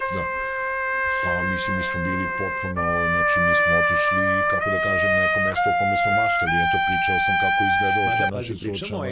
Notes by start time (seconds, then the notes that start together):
0.00 C5
2.75 D5
4.59 D#5
5.55 F5
6.47 G5